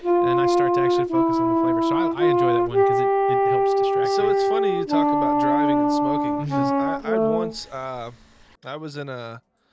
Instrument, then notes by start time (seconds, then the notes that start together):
saxophone
0.00 F4
1.06 E4
2.14 F4
2.70 G4
4.84 D4
6.45 C#4
7.00 A3